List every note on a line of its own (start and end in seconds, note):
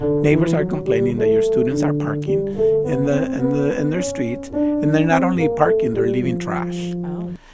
0.00 0.27 D3
0.31 0.57 E3
0.57 0.84 F#3
0.84 1.13 G3
1.17 1.70 A3
1.70 2.26 D3
2.26 2.54 G3
2.56 2.84 A3
2.84 3.10 B3
3.10 3.38 C4
3.38 3.95 B3
3.95 4.52 C#4
4.53 5.09 D4
5.09 5.37 C4
5.39 5.63 A#3
5.63 5.92 A3
5.94 6.22 G3
6.22 7.35 F3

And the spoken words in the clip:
neighbors are complaining that your students are parking in the in the in their streets, and they're not only parking, they're leaving trash." Oh,